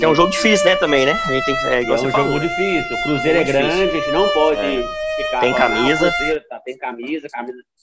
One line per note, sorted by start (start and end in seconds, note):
0.00 0.85 D5
0.85 1.76 E5
1.81 3.61 F5
3.61 4.52 D5
4.53 5.42 D#5
5.42 6.33 F5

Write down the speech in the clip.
que é um jogo difícil, né, também, né? A gente tem que. É, igual é um jogo né? difícil. O Cruzeiro é, grande, difícil. a gente não pode é. ficar. Tem falando, camisa. Cruzeiro, tá, tem camisa, camisa.